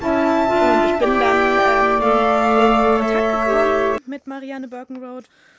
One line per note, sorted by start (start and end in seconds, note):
0.00 0.50 C#4
0.00 0.47 E4
0.00 1.01 E5
0.00 1.00 A5
0.47 1.00 D4
0.47 0.97 F4
1.00 1.98 E4
1.00 2.01 G4
1.00 2.98 D5
1.00 2.00 G5
1.98 3.98 A3
1.98 3.46 A4
1.98 3.01 F5
2.98 3.98 C#5
2.98 3.98 E5
3.46 3.96 G4